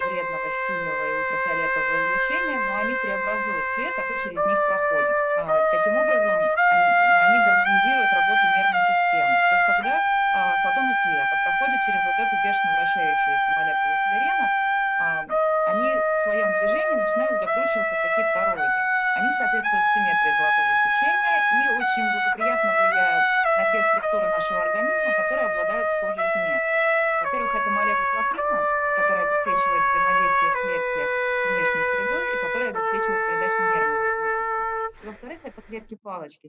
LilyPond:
\new Staff \with { instrumentName = "trumpet" } { \time 4/4 \tempo 4 = 55 c''1 | d''4 dis''4 f''4 g''4 | f''4 g''2.~ | g''2 dis''2 |
e''4 fis''4 gis''2 | fis''8 e''8 fis''8 e''8 dis''2 | e''4 cis''4 d''4 cis''4 | b'2 a'2 | }